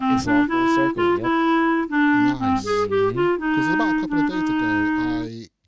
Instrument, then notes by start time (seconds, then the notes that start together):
clarinet
0.00 C4
0.24 D4
0.47 E4
0.94 F4
1.20 E4
1.88 D4
2.36 C4
2.63 G#4
2.88 G4
3.14 F4
3.38 D#4
4.07 D4
4.29 D#4